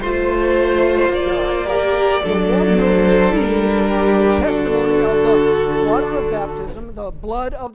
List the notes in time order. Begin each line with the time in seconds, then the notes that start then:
0.00 A3 F4 C5
1.09 A#3 D5
1.66 G4 A#4
2.22 F#3 D4 A4
2.78 C5
3.32 G3 A#4
3.88 G4
4.44 D3 F#4 A4